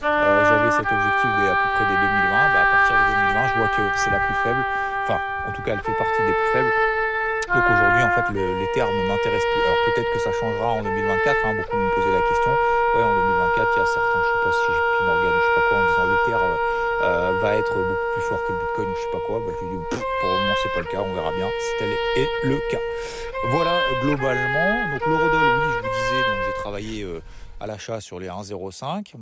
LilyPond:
\new Staff \with { instrumentName = "oboe" } { \time 4/4 \tempo 4 = 72 d'4 g'2.~ | g'2. a'4~ | a'4 f'4 ais'2~ | ais'4 a'4 ais'2~ |
ais'1~ | ais'1 | c''4 ais'2. | c''4 gis'4 ais'4 c''4 | }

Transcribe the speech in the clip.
Euh, J'avais cet objectif dès à peu près des 2020. Bah, à partir de 2020, je vois que c'est la plus faible. Enfin, en tout cas, elle fait partie des plus faibles. Donc aujourd'hui, en fait, le, l'Ether ne m'intéresse plus. Alors peut-être que ça changera en 2024. Hein, beaucoup m'ont posé la question. Ouais, en 2024, il y a certains, je sais pas si j'ai Morgan ou je sais pas quoi, en disant l'Ether euh, euh, va être beaucoup plus fort que le Bitcoin ou je sais pas quoi. Bah, je lui dis pour le moment c'est pas le cas. On verra bien si tel est le cas. Voilà globalement. Donc l'eurodoll, oui, je vous disais. Donc j'ai travaillé euh, à l'achat sur les 1,05.